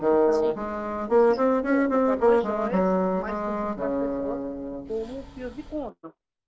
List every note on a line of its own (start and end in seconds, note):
0.00 0.54 D#3
0.55 1.08 G#3
1.08 1.35 A#3
1.36 1.62 C4
1.62 1.89 C#4
1.89 2.16 C4
2.20 2.43 A#3
2.43 2.70 G#3
2.71 3.25 F#3
3.26 3.76 G#3
3.76 4.84 C#3